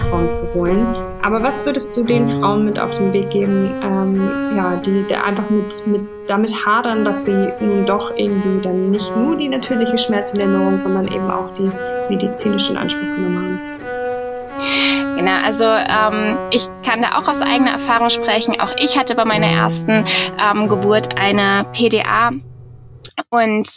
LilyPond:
\new Staff \with { instrumentName = "double bass" } { \time 4/4 \tempo 4 = 87 ais4 fis4 gis4 cis4 | ais4 c'4 cis'4 gis4~ | gis2 cis'8 b8 ais4 | gis4 fis4 b4 cis'4 |
fis4 b4 cis'8 d'4. | b4 cis'2 fis4~ | fis4 cis'4 ais4 b4 | e4 fis4 b,2 | }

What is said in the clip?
Form zu holen. Aber was würdest du den Frauen mit auf den Weg geben, ähm, ja, die, die einfach mit, mit damit hadern, dass sie nun doch irgendwie dann nicht nur die natürliche Schmerzlinderung, sondern eben auch die medizinische in Anspruch genommen haben? Genau, also ähm, ich kann da auch aus eigener Erfahrung sprechen. Auch ich hatte bei meiner ersten ähm, Geburt eine PDA und